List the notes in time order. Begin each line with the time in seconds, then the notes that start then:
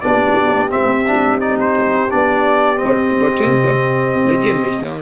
0.00 B3 D4 G4 D5
0.69 C4 E5
1.07 D4
1.39 D#4 D5
1.59 C5
2.09 B3 D4 D5
2.76 C4 D#5
3.45 C3
4.14 C4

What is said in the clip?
tą drugą osobą chcieli na ten temat powiedzieć. Bo, bo często ludzie myślą,